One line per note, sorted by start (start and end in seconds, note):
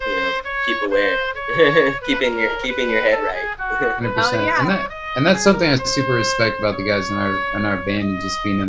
0.00 0.43 C5
0.43 0.88 C#5
0.90 1.34 C5
1.35 2.01 C#5
2.01 2.22 B4
2.22 2.67 A#4
2.68 3.11 B4
3.11 3.33 A4
3.33 3.55 G#4
3.58 4.02 F#4
4.02 4.68 B4
4.68 4.89 C#5
4.89 5.33 D#5
5.33 5.52 G#4
5.52 5.74 A#4
5.77 6.66 C5
6.71 8.00 C#5
8.00 8.66 D#5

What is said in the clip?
you know keep aware, keeping your keeping your head right. Hundred oh, percent. Yeah. And that and that's something I super respect about the guys in our in our band and just being in